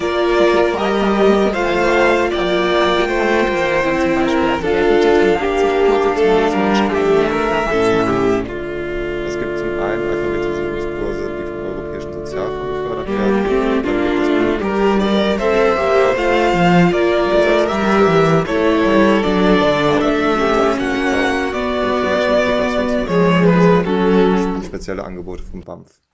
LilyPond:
<<
  \new Staff \with { instrumentName = "violin" } { \time 4/4 \tempo 4 = 78 d''4 dis''4 f''4 g''4~ | g''2 f''2~ | f''4 e''2 d''4~ | d''1~ |
d''1 | e''4 f''4 d''4 e''4 | cis''4 d''4 e''4 fis''4 | d''2 cis''8 b'8 a'4 | }
  \new Staff \with { instrumentName = "violin" } { \time 4/4 ais'2 c''4 d''4 | c''4. ais'8 a'4 g'4 | a'8 ais'8 g'8 ais'8 a'8 g'8 f'4~ | f'1 |
fis'4 g'4 f'4 ais'8 d''8 | c''2 ais'2 | a'2~ a'8 g'8 fis'4~ | fis'2 gis'4 fis'4 | }
  \new Staff \with { instrumentName = "viola" } { \time 4/4 f'4 g'4 f'2~ | f'4 e'4 f'4 d'4~ | d'2 cis'4 a4~ | a1~ |
a4 ais8 c'8 d'4 g'8 ais'8 | a'8 g'8 f'2 g'4 | e'4 d'4. cis'4. | b2 gis4 cis'4 | }
  \new Staff \with { instrumentName = "cello" } { \time 4/4 ais4 g4 a4 ais4 | a8 ais8 c'4 d'4 ais4 | a8 g8 a4 a,4 d4~ | d1~ |
d4 g8 a8 ais8 a8 g4 | c'8 ais8 a8 f8 ais8 a8 g8 e8 | a8 g8 fis8 d8 a4 ais4 | b2 f4 fis4 | }
>>